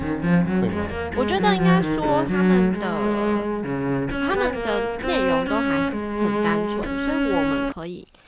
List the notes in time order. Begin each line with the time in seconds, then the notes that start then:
0.00 D#3
0.23 F3
0.46 F#3
0.71 G#3
0.89 A#3
1.14 G#3
1.39 F#3
1.58 F3
1.80 D#3
2.05 C#3
2.28 F#3
2.74 G#3
3.63 C#3
4.11 C#4
4.34 B3
4.53 A#3
5.02 C4
5.46 C#4
5.92 G#3
6.85 C#4